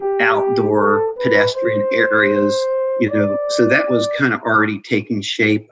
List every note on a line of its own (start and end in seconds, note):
0.00 0.75 G4
0.77 1.15 A4
1.16 1.53 B4
1.53 3.07 C5
3.07 4.23 D5